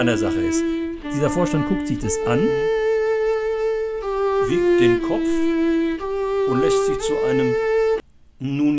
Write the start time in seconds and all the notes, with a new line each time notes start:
0.00 E4
1.03 D4
2.03 A4
4.02 G4
4.49 F4
4.99 E4
5.99 G4
7.00 A4